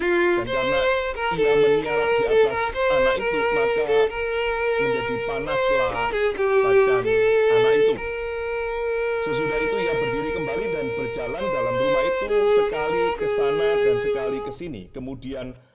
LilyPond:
\new Staff \with { instrumentName = "violin" } { \time 4/4 \tempo 4 = 132 f'4 c''4. ais'8 a'4 | ais'4 a'8 ais'8 c''4 ais'4~ | ais'8 a'8 ais'2. | c''4 ais'8 gis'8 g'4. a'8~ |
a'4. ais'2~ ais'8~ | ais'1~ | ais'4 c''2 gis'4 | ais'4 gis'2. | }